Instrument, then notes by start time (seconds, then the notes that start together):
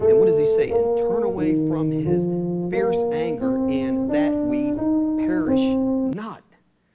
tuba
0.00 A3
0.69 A#3
1.37 D#3
2.05 F3
2.72 A#3
3.40 C4
4.08 D4
4.77 D#4
5.47 C4